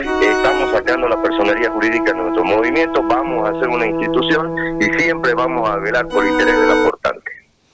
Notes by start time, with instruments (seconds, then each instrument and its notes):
0.00 bassoon D#4, clarinet F#4, saxophone B4, violin F#5
0.82 clarinet E4, bassoon E4, violin G#5
3.26 bassoon E3
6.09 bassoon B3, clarinet D#4, violin F#5
6.51 saxophone A4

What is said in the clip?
Estamos sacando la personería jurídica de nuestro movimiento, vamos a hacer una institución y siempre vamos a velar por el interés del aportante.